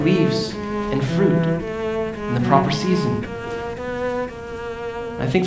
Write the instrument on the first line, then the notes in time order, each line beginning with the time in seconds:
cello
0.00 A3
0.52 G#3
1.08 E3
1.60 A3
2.14 G#3
2.41 F#3
2.69 G#3
3.25 A#3
3.77 B3
4.28 A#3